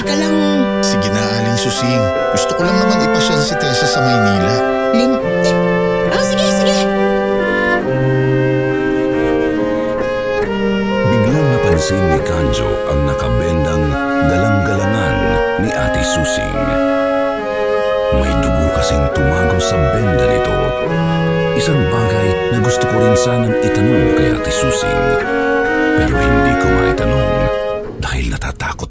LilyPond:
<<
  \new Staff \with { instrumentName = "clarinet" } { \time 4/4 \tempo 4 = 69 d''2 e''4 f''4 | g''8 f''8 e''4 d''2~ | d''4 c''2 dis''4~ | dis''1 |
f''4 g''4 gis''4 e''4 | dis''4 e''4 fis''8 e''8 dis''4 | cis''2 dis''4 b'4 | dis''8 f''8 fis''4 f''4 dis''4 | }
  \new Staff \with { instrumentName = "horn" } { \time 4/4 b'2 c''2 | d''4. c''2~ c''8 | b'4 g'2 c''4 | ais'8 c''8 cis''4 c''2 |
cis''2 dis''4 cis''4 | c''4 cis''2 b'4~ | b'4 ais'4 b'4 fis'4 | b'4 ais'4 gis'8 ais'8 c''4 | }
  \new Staff \with { instrumentName = "cello" } { \time 4/4 g'2. a'4 | g'2 a'4 g'4~ | g'8 f'8 dis'2~ dis'8 gis'8 | ais'4 gis'8 g'8 gis'2~ |
gis'4 ais'4 gis'2~ | gis'2 fis'2 | gis'4 fis'2 dis'4 | gis'4 cis'8 dis'8 f'8 fis'8 gis'4 | }
  \new Staff \with { instrumentName = "double bass" } { \time 4/4 g2 c'8 b8 a4 | b4 c'4 f4 g4~ | g4 c4 c'8 ais8 gis4 | g4 dis4 gis2 |
cis'4 c'8 ais8 c'4 cis'4 | gis4 cis'8 b8 ais4 b4 | e4 fis4 b4. ais8 | gis4 ais8 c'8 cis'4 gis4 | }
>>